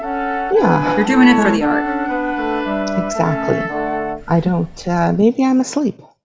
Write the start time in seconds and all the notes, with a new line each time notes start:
0.00 C#4 A4 F#5
0.53 B3 D4 B4 G#5
1.04 A3 E4 C#5 A5
1.57 D4 A4 F#5
1.83 C#4
2.07 B3 B4
2.37 A3
2.63 G3 E5
3.13 A3 C#4 A4
3.67 D3 A3 F#5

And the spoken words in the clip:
Yeah. You're doing it for the art. Exactly. I don't uh maybe I'm asleep.